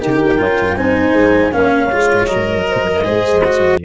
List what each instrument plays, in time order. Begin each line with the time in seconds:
0.00 tuba D#4, cello G4, horn A#4, clarinet G5
0.37 tuba C#4, cello F4
0.75 tuba C4, cello D#4, horn C5, clarinet G#5
1.12 tuba G#3
1.51 tuba A#3, cello C#4, horn C#5, clarinet F5
1.91 tuba G#3, cello F4
2.26 tuba F#3, cello A#4, clarinet D#5
2.68 horn C5
2.86 horn A#4
3.03 tuba G#3, cello G#4, horn C5
3.44 cello F#4